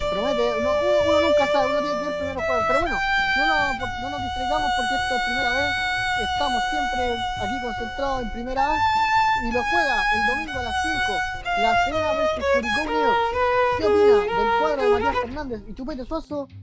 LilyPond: \new Staff \with { instrumentName = "violin" } { \time 4/4 \tempo 4 = 126 d''1~ | d''4 e''4 g''2 | fis''1~ | fis''1~ |
fis''2 a''2 | gis''2 fis''2 | f''4 dis''4 cis''8 gis''8 ais'4 | b'4 gis'4 ais'4 gis'8 ais'16 b'16 | }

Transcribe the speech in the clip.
promete. Uno, uno, uno nunca sabe, uno tiene que ir primero jugar. Pero bueno, no nos, no nos distraigamos porque esto es primera vez. Estamos siempre aquí concentrados en primera A. Y lo juega el domingo a las 5. La Serena versus Curicó Unido. ¿Qué opina del cuadro de Matías Fernández y Chupete Suazo,